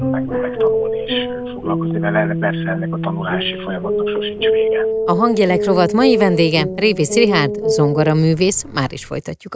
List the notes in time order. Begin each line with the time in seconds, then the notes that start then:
0.00 C4
0.30 B3
0.55 A3
1.09 B3
1.63 E3
3.30 F#3
3.83 G#3
4.40 A3
5.47 G#3
5.99 A3
6.56 F#3
7.08 G#3
7.61 A3